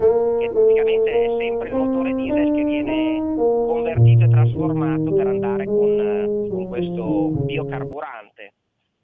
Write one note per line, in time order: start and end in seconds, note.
0.00 0.54 A#3
0.54 1.11 A3
1.11 1.67 A#3
1.71 2.28 C4
2.28 2.85 D4
2.87 3.37 D#4
3.37 3.94 A#3
3.95 4.51 A#2
4.55 5.09 D#3
5.09 5.66 G3
5.66 6.49 G#3
6.49 6.76 F#3
6.76 7.04 F3
7.05 7.34 D#3
7.34 7.90 C#3